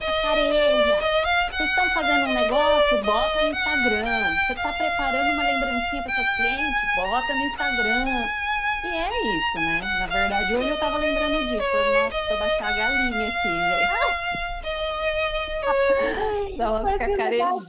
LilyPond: \new Staff \with { instrumentName = "violin" } { \time 4/4 \tempo 4 = 119 dis''4 d''4 dis''8 f''8 fis''4 | f''8 dis''8 d''4 dis''4 fis''4 | g''4 f''2. | g''4 gis''4 ais''4 fis''4 |
gis''2 ais''4 gis''8 fis''8 | f''8 fis''8 dis''2 cis''4 | dis''4 fis''4 f''2~ | f''4 dis''2 cis''4 | }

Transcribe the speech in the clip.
cacareja. Vocês estão fazendo um negócio, bota no Instagram. Você está preparando uma lembrancinha para suas clientes, bota no Instagram. E é isso, né? Na verdade, hoje eu estava lembrando disso. Nossa, precisa baixar a galinha aqui, gente. Dá umas cacarejadas.